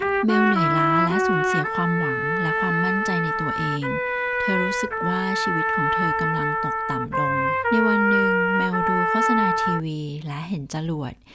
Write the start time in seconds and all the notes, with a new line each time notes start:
0.00 G4
0.28 F#4
0.55 E4
1.10 F#4
1.63 A4
3.82 B4
4.91 A4
7.12 C5
7.63 A#4
8.71 A4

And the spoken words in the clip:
เมลเหนื่อยล้าและสูญเสียความหวังและความมั่นใจในตัวเองเธอรู้สึกว่าชีวิตของเธอกำลังตกต่ำลงในวันหนึ่งเมลดูโฆษณาทีวี และเห็นจรวด